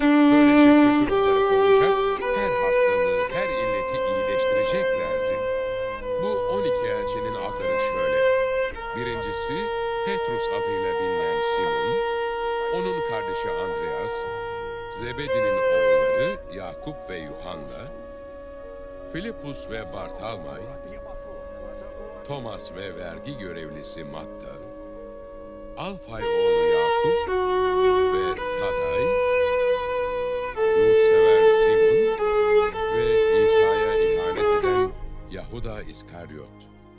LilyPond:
\new Staff \with { instrumentName = "violin" } { \time 4/4 \tempo 4 = 55 d'4 g'4 b'4 c''4~ | c''4. b'4. c''4 | ais'1~ | ais'2 c''4 cis''4~ |
cis''1~ | cis''1 | ais'4 fis'4 b'2 | a'4. gis'8 a'4. gis'16 fis'16 | }